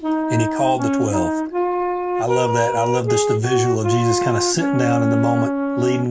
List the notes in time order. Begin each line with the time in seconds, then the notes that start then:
0.00 D#4
0.75 C#4
1.09 D#4
1.49 F4
2.26 A#4
3.03 G#4
3.39 F#4
3.79 F4
4.54 C#4